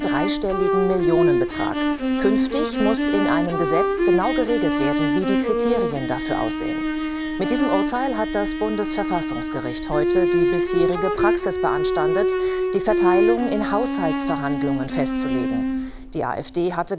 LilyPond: \new Staff \with { instrumentName = "viola" } { \time 4/4 \tempo 4 = 121 d'4 g'4 f'4 dis'8 d'8 | c'4 ais8 c'8 d'4 g'4 | f'8 dis'8 d'4. c'8 ais4 | dis'2. d'4 |
dis'1 | f'4. fis'8 gis'8 f'8 fis'4~ | fis'2 f'4 cis'4~ | cis'2 c'2 | }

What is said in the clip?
dreistelligen Millionenbetrag. Künftig muss in einem Gesetz genau geregelt werden, wie die Kriterien dafür aussehen. Mit diesem Urteil hat das Bundesverfassungsgericht heute die bisherige Praxis beanstandet, die Verteilung in Haushaltsverhandlungen festzulegen. Die AfD hatte